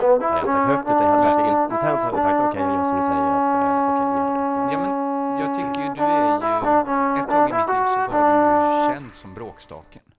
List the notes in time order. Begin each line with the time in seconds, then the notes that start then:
0.00 B3
0.20 E4
0.45 C#4
0.84 D4
1.69 E4
2.14 D4
2.55 C#4
5.97 D4
6.40 E4
6.64 D4
6.85 C#4
7.29 D4
7.50 E4
7.67 F#4
8.11 D4